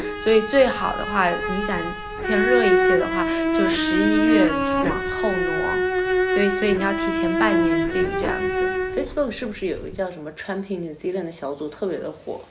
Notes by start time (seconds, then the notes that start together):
0.00 G#4
2.24 F#4
2.99 E4
3.74 D#4
4.47 C#4
4.89 F#4
6.77 E4
7.90 F#4
8.05 G4
8.27 F#4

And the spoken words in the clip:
所以最好的话，你想天热一些的话，就十一月往后挪。对，所以你要提前半年订这样子。Facebook 是不是有个叫什么 Tramping New Zealand 的小组特别的火？